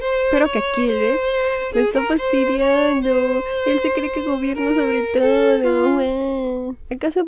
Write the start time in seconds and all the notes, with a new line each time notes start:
0.00 C5
0.43 C#5
0.87 C5
1.72 G#4
1.93 A#4
2.18 C5
2.58 C#5
3.02 C5
4.54 A#4
5.21 A4
5.63 F4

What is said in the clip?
pero que Aquiles me está fastidiando. Él se cree que gobierna sobre todo. ¿Acaso